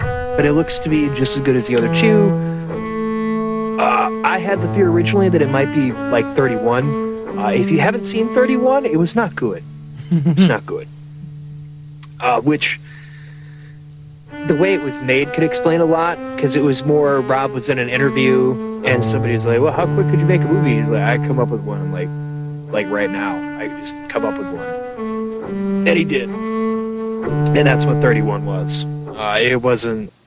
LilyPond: \new Staff \with { instrumentName = "double bass" } { \time 4/4 \tempo 4 = 66 b4 gis4 e4 a4~ | a4 a,4 d'8 cis'8 b8 a8 | g4 a4 d2~ | d2.~ d8. d'16~ |
d'8. b4 c'4 gis4 a16~ | a8. a,4 d2~ d16~ | d4 d'4. cis'8 b8 a8 | g4 a4 d2 | }